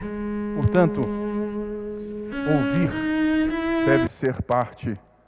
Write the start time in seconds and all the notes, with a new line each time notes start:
0.01 G#3
2.32 C#4
2.90 D#4
3.50 E4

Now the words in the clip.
Portanto, ouvir deve ser parte